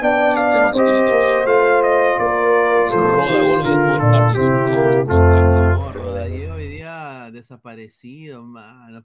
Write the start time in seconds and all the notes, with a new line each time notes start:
0.00 B3 D4 D5 G5
0.36 F5
0.72 C4 G4 C5 D#5
1.09 A#3
1.44 A3 F4 F5
1.82 D#5
2.18 A#3 A#4 D5
2.89 F3 A4 C5
3.25 D#3 G4
3.64 D3 F4 A#4
3.98 A#2 D4 A4
4.34 C3 C4 E4 G4
4.73 A#3
5.05 F2 A3 C4 F4